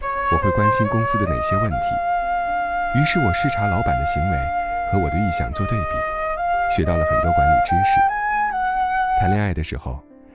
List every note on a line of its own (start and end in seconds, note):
0.01 0.42 C#5
0.42 0.84 C5
0.84 1.26 C#5
1.26 1.68 D#5
1.70 5.51 F5
5.51 6.36 D#5
6.36 6.79 F5
6.83 7.23 D#5
7.23 7.66 F5
7.68 8.09 G5
8.09 8.51 G#5
8.51 9.36 F#5